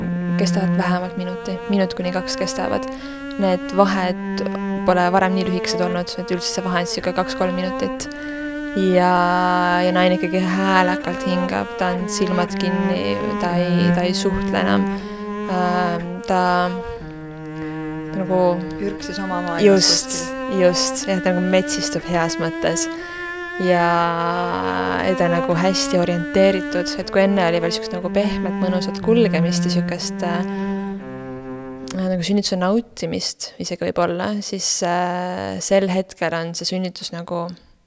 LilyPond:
\new Staff \with { instrumentName = "cello" } { \time 4/4 \tempo 4 = 60 f4 ais4 c'4 cis'4 | g4 a4 ais4 c'4 | d'4 dis'4. d'8 c'8 ais8 | gis8 g8 gis8 f8 g4 gis4 |
ais4 dis2 d'4 | c'4 d'4 e'4 f'4 | ais4 c'8 cis'8 d'4 a4 | g4 f4 g4 c4 | }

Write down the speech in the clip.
kestavad vähemalt minuti, minut kuni kaks kestavad. Need vahed pole varem nii lühikesed olnud, et üldse see vahe on sihuke kaks-kolm minutit. ja, ja naine ikkagi häälekalt hingab, ta on silmad kinni, ta ei, ta ei suhtle enam ähm,. ta, ta nagu. ürkses oma maailmas kuskil. just, jah, ta nagu metsistub heas mõttes ja, ta nagu hästi orienteeritud, et kui enne oli veel siukest nagu pehmet mõnusat kulgemist ja siukest äh, nagu sünnituse nautimist isegi võib-olla, siis äh, sel hetkel on see sünnitus nagu,